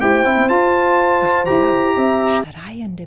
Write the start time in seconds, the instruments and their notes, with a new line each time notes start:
0.00 tuba E4, trombone G4, horn C5, trumpet G5
0.24 tuba C4, trombone E4
0.48 tuba F4, trombone F4, trumpet A5
1.45 tuba E4, trombone G4, trumpet A#5
1.95 tuba C4, horn E5